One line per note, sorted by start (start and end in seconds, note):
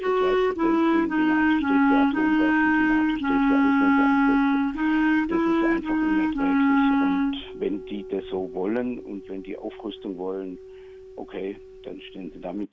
0.00 0.53 F#4
0.55 1.07 E4
1.07 1.60 D#4
1.60 2.12 C#4
2.12 3.17 D#4
3.20 4.74 C#4
4.74 5.26 D#4
5.27 5.79 E4
5.81 6.33 D#4
6.33 7.36 C#4
7.36 12.63 F#4